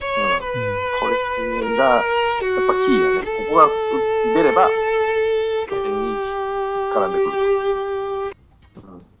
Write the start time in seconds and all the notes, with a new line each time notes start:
0.00 C#5
0.40 B4
1.61 A#4
2.40 F#4
3.24 A4
5.68 G4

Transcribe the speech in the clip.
うん、うん。これが、やっぱキーやね。ここがう出れば、点に絡んでくると。うん、